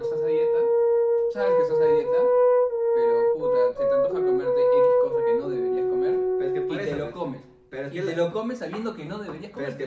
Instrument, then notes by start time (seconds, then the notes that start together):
horn
0.00 A#4
1.36 B4
1.69 A#4
2.03 B4
2.70 A#4
3.39 B4
3.75 C#5
4.09 F#4
4.42 B4
5.10 A#4
5.42 F#4